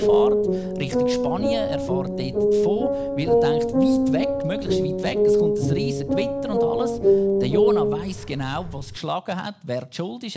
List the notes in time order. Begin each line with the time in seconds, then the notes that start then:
0.00 G#3
0.45 F#3
0.91 B3
1.41 C#4
1.88 F#3
2.34 G#3
2.79 C#4
3.26 A#3
3.72 C4
4.18 C#4
4.67 F#3
5.13 G#3
5.61 C#3
6.08 C#4
6.53 A#3
7.02 G3
7.51 G#3